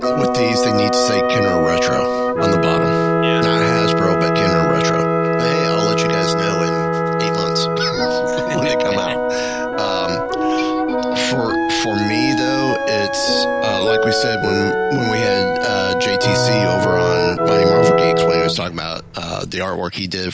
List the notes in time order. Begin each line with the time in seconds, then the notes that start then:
0.00 B3 F#4 B4 D#5
2.34 E3 G#4 E5
7.96 B3 D#4 F#5
9.71 C#4 E4
10.29 D#4 F#4
10.87 B3 D#4
11.47 E4 G#5
12.05 D#4
12.63 C#4 C#5
13.26 B3
13.82 A3 F#5
14.41 F#3 A4
15.01 B3 B4
16.20 B2 D#4
16.79 A4
17.36 E3 B3 G#4 E5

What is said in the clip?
with these they need to say Kenner Retro on the bottom. Yeah. Not Hasbro, but Kenner Retro. But hey, I'll let you guys know in eight months when they come out. Um, for for me though, it's uh, like we said when when we had uh, JTC over on Mighty Marvel Geeks when he was talking about uh, the artwork he did